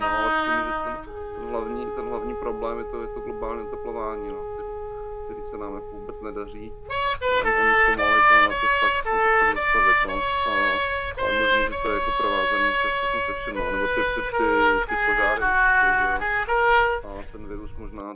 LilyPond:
\new Staff \with { instrumentName = "oboe" } { \time 4/4 \tempo 4 = 113 dis'2 gis'2~ | gis'1~ | gis'1~ | gis'4 cis''8 b'8 a'4 d''4 |
cis''4 a'4 d''4 cis''4~ | cis''4 c''4 cis''2~ | cis''4. b'4. ais'4 | gis'4 fis'4. gis'8 ais'4 | }